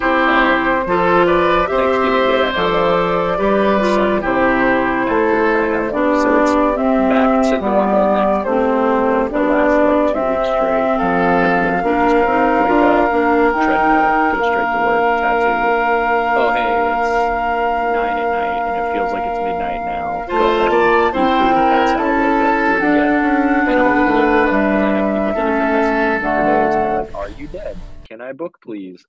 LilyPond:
<<
  \new Staff \with { instrumentName = "flute" } { \time 4/4 \tempo 4 = 71 c''4. d''8 e''4 d''4~ | d''4 c''2 d''4 | e''4 d''4 c''4 d''4 | e''4 f''2. |
g''4 f''2.~ | f''1 | a''4 g''4 a''4 fis''4~ | fis''4 e''2 fis''4 | }
  \new Staff \with { instrumentName = "oboe" } { \time 4/4 g'4 a'8 b'8 c''2 | b'4 g'4 a'4 g'4~ | g'1~ | g'4 a'4 ais'2~ |
ais'1~ | ais'1 | c''8 d''8 c''8 ais'8 a'2 | b'2 a'2 | }
  \new Staff \with { instrumentName = "clarinet" } { \time 4/4 e'4 f'4 g'4 a'4 | g'8 f'8 e'2 d'4 | c'4 b4 c'4 d'4 | c'2 d'8 dis'8 f'8 d'8 |
dis'4 d'2.~ | d'1 | f'4 e'2 d'4~ | d'2 cis'4 a4 | }
  \new Staff \with { instrumentName = "bassoon" } { \time 4/4 c'4 f4 c'4 f4 | g4 c4 a4 b4 | c'4 g4 a4 b4 | c'4 f4 ais8 c'8 d'8 ais8 |
dis'4 ais2.~ | ais1 | a8 ais8 c'4 cis'4 d'8 cis'8 | b8 a8 g4 a4 d4 | }
>>